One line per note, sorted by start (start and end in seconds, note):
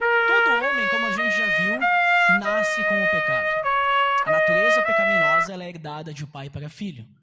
0.00 0.61 A#4
0.61 1.17 C#5
1.17 1.77 D#5
1.80 2.41 F5
2.44 3.63 D#5
3.63 4.24 C#5
4.26 4.84 D#5
4.84 5.45 E5